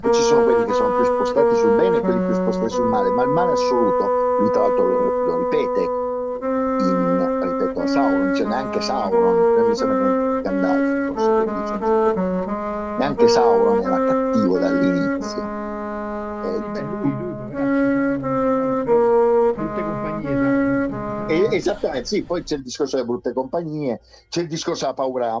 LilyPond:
\new Staff \with { instrumentName = "bassoon" } { \time 4/4 \tempo 4 = 89 ais4 b4 ais4 fis4 | b1~ | b4. c'2 cis'8~ | cis'8 gis4 ais4 c'4 cis'8~ |
cis'8 a8 gis8 a8 fis8 gis4 ais8~ | ais8 c'4 cis'4 gis4.~ | gis2 cis'4 c'4 | ais4 gis4 cis'4 gis4 | }